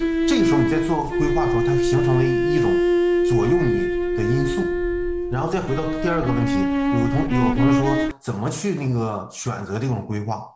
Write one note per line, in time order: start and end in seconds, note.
0.00 1.07 E4
1.10 5.66 F4
5.66 6.20 D#4
6.25 7.29 C#4
7.29 7.56 B3
7.56 7.83 C#4
7.83 8.10 D#4